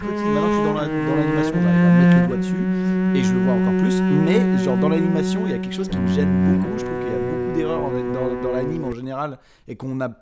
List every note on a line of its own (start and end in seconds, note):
0.01 0.77 G#3
0.77 1.52 D#3
1.52 2.28 F3
2.28 5.89 F#3
5.90 6.63 F#2
6.63 8.91 B2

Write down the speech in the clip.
petit. Maintenant que je suis dans la- dans l'animation, j'arrive à mettre le doigt dessus et je le vois encore plus. Mais genre dans l'animation, il y a quelque chose qui me gêne beaucoup. Je trouve qu'il y a beaucoup d'erreurs dans, dans l'anime en général et qu'on a